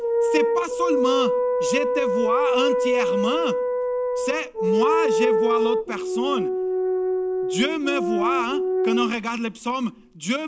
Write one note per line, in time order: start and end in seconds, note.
0.00 0.65 A#4
0.67 4.54 B4
4.54 5.85 A4
5.86 7.82 F#4
7.82 8.47 F4
8.47 9.12 F#4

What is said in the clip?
c'est pas seulement je te vois entièrement, c'est moi je vois l'autre personne. Dieu me voit, hein? quand on regarde le psaume, Dieu